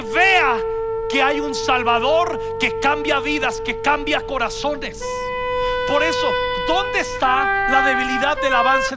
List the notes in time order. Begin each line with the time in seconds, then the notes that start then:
0.00 A4
5.00 B4
7.22 G4
8.36 C5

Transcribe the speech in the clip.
vea que hay un Salvador que cambia vidas, que cambia corazones. Por eso, ¿dónde está la debilidad del avance